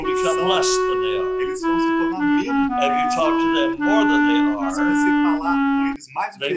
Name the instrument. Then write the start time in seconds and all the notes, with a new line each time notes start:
clarinet
0.01 F#4
1.60 E4
2.16 D4
2.44 C#4
2.68 B3
3.21 E4
3.77 D4
4.57 C#4
4.73 D4
5.41 C#4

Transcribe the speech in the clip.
will eles become são, less than they are. eles vão se tornar menos do que If you eles talk são. to them more than they Se are, você falar com eles mais do que they